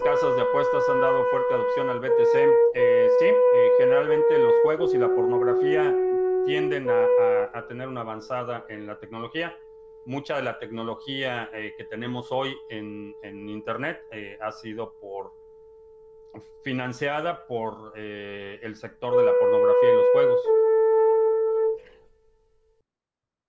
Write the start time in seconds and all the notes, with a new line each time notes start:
0.00 B4
2.06 A#4
2.76 B4
4.06 A#4
4.78 F#4
6.84 B4
7.50 A4
19.09 B4
20.45 A4